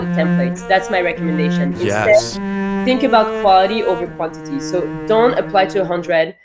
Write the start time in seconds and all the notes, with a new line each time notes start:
0.00 F3
0.57 A#3
1.16 F3
1.75 A#2
2.31 G3
2.91 A3
3.48 A#3
4.06 D#3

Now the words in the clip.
the templates. That's my recommendation. Instead, yes think about quality over quantity. So don't apply to 100,